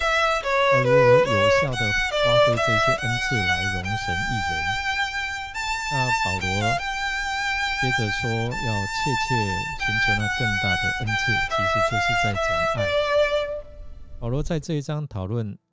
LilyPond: \new Staff \with { instrumentName = "violin" } { \time 4/4 \tempo 4 = 141 e''4 cis''4 b'4 cis''4 | fis''4 d''4 e''4 fis''4~ | fis''4 g''2.~ | g''4 a''2 g''8 f''8 |
g''1 | a''2. g''4 | fis''2 g''4 e''4 | f''4 e''4 d''2 | }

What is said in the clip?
要如何有效的发挥这些恩赐来容神益人。那保罗接着说，要切切寻求那更大的恩赐，其实就是在讲爱。保罗在这一章讨论